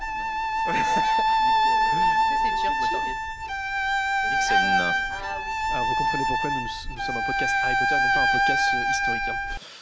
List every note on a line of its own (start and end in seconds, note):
0.00 3.48 A5
3.48 5.22 G5
5.23 6.96 A5
6.96 9.57 G5